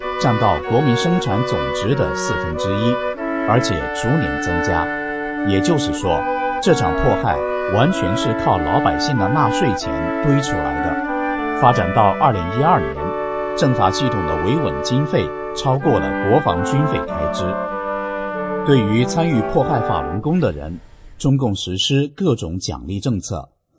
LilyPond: <<
  \new Staff \with { instrumentName = "flute" } { \time 4/4 \tempo 4 = 95 d''4 fis''4 d''4 cis''4 | d''4 e''4 fis''2~ | fis''4. g''4 fis''8 e''8 d''8~ | d''8 e''4 fis''4 g''4 e''8~ |
e''8 fis''4 g''8 fis''8 e''4.~ | e''8 d''2.~ d''8~ | d''4 b'4 c''4 d''8 c''8 | b'4 a'4 g'2 | }
  \new Staff \with { instrumentName = "oboe" } { \time 4/4 b'4 cis''4 b'4 ais'4 | b'4 a'2.~ | a'4. b'4 cis''4 b'8~ | b'4 a'4. b'4 a'8~ |
a'4. d''2 cis''8~ | cis''8 a'2.~ a'8~ | a'4 g'4~ g'16 fis'16 e'8 d'4~ | d'2~ d'8 cis'8 d'4 | }
  \new Staff \with { instrumentName = "clarinet" } { \time 4/4 fis'1~ | fis'4 e'4 d'2~ | d'2~ d'8 cis'4 fis'8~ | fis'8 e'4 d'2 e'8~ |
e'8 d'2 b'4 a'8 | g'8 fis'2.~ fis'8~ | fis'4 d'4 c'4 a4 | g4 fis4 g8 a8 b4 | }
  \new Staff \with { instrumentName = "bassoon" } { \time 4/4 b4 ais4 b4 fis4 | b4 cis'4 d'4 d4~ | d8 d'4 b4 ais4 b8~ | b8 cis'4 d'4 b4 cis'8~ |
cis'8 d'8 cis'8 b8 a8 g4 a8~ | a8 d2.~ d8~ | d4 g4 a4 fis4 | g4 d4 e4 d4 | }
>>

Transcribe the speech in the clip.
占到国民生产总值的四分之一，而且逐年增加。也就是说，这场迫害完全是靠老百姓的纳税钱堆出来的。发展到二零一二年，政法系统的维稳经费超过了国防军费开支。对于参与迫害法轮功的人，中共实施各种奖励政策。